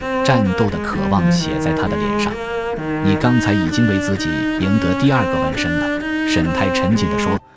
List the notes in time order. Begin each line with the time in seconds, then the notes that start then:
0.00 C4
0.46 A#3
0.70 G#3
0.94 G3
1.16 F3
1.39 D#3
1.85 G#3
2.31 A#3
2.77 D#3
3.22 D#4
3.69 D4
4.16 D#4
4.62 C#4
5.07 C4
5.55 D4
6.00 D#4
6.45 C4
6.94 G#3